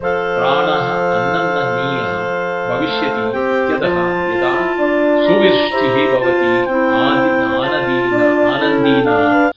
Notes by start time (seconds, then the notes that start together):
0.00 F3 A4 C5 F5
2.87 A3
3.31 C4 G4 G5
3.81 F3 F4 A5
4.28 F4
4.52 E4
4.77 D4 D5
5.25 A#5
5.71 E4 G4 C5
6.19 F4 A5
6.65 C4 E4 G5
7.61 F4 A5
8.10 D4 D5
8.55 C#4 E4 A4
8.81 G5
9.01 D4 F5
9.30 B4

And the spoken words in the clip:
प्राणः अन्नं न नीयः भविष्यति इत्यतः यदा सुविष्टिः भवति आदि आनदीन आनन्दीनः